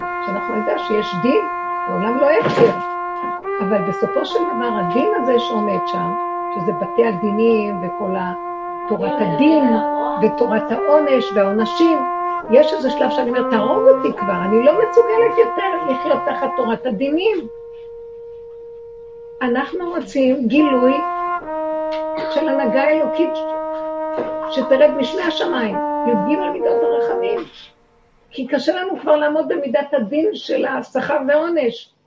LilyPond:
\new Staff \with { instrumentName = "trombone" } { \time 4/4 \tempo 4 = 70 f'1 | g'4 f'2.~ | f'2~ f'8 d'4.~ | d'8 g'4 f'4 dis'8 d'8 c'8~ |
c'8 f'2. ais'8~ | ais'1 | f'4 dis'2.~ | dis'2 d'4 ais4 | }